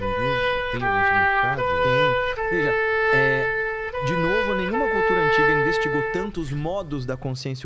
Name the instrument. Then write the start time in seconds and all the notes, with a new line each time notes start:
oboe
0.00 B4
0.80 G4
1.57 B4
2.36 A4
3.93 B4
4.72 A4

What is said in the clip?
hindus tem algum significado? Tem. Veja, é, de novo, nenhuma cultura antiga investigou tanto os modos da consciência